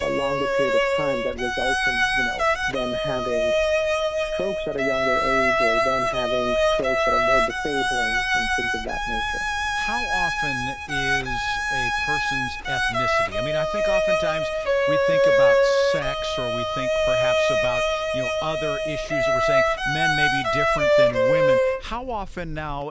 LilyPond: \new Staff \with { instrumentName = "violin" } { \time 4/4 \tempo 4 = 88 cis''2 fis''4. e''16 fis''16 | dis''2. e''4~ | e''4 dis''4 e''4 fis''4~ | fis''4 gis''2. |
fis''8 gis''2 fis''8 e''8 dis''8~ | dis''4. cis''2 dis''8~ | dis''1 | e''4 fis''4 e''8 d''8 c''4 | }